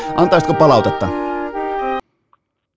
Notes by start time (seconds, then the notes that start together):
0.00 D#4 A#4 G5
0.50 G4
0.99 D4 F4 G#5
1.51 D#4 G4 G5
1.77 C4 D#5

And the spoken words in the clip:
antaisitko palautetta?